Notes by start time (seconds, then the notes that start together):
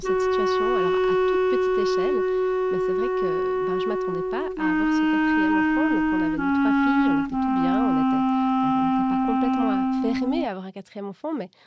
0.02 F#4
4.56 D#4
6.36 C#4
7.29 C4